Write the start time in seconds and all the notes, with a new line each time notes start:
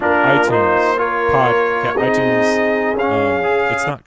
0.00 A#3 D4 F4 A#4
0.50 D#4 C5
0.97 F4 A#4 C#5
1.95 C4 D#4 G#4 D#5
2.93 C#4 F5
2.99 C#4
3.43 G#4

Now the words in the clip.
iTunes, pod, iTunes. Um, it's not